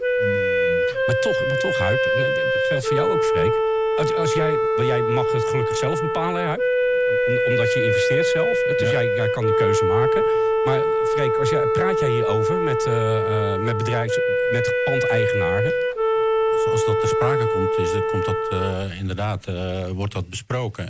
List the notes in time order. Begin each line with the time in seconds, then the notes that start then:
0.00 B4
0.94 C5
2.82 A4
6.56 B4
9.40 A4
14.07 B4
15.95 A4